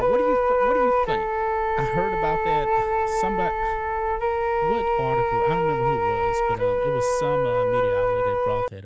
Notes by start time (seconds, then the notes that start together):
0.00 B4
1.06 A4
4.20 A#4
6.58 B4